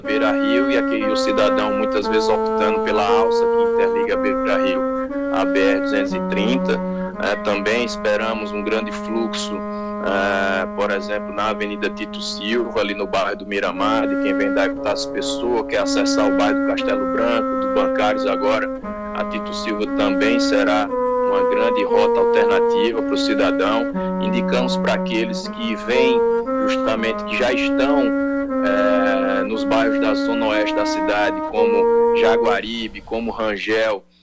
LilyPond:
\new Staff \with { instrumentName = "bassoon" } { \time 4/4 \tempo 4 = 59 cis'4 c'4 a4 ais4 | c'4 cis'4 fis4 gis4~ | gis1~ | gis4. cis'4 cis4 cis'8~ |
cis'8 c'2 gis4 cis'8~ | cis'8 b4 ais4 cis'4 fis8~ | fis4 gis8 ais8 c'8 gis8 cis'4 | c'4 cis'4 dis'4 ais4 | }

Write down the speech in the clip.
Beira Rio e aqui o cidadão muitas vezes optando pela alça que interliga Beira Rio à BR-230. É, também esperamos um grande fluxo, é, por exemplo, na Avenida Tito Silva, ali no bairro do Miramar, de quem vem da Epitácio Pessoa, quer acessar o bairro do Castelo Branco, do Bancários agora, a Tito Silva também será uma grande rota alternativa para o cidadão. Indicamos para aqueles que vêm justamente, que já estão é, nos bairros da zona oeste da cidade, como Jaguaribe, como Rangel,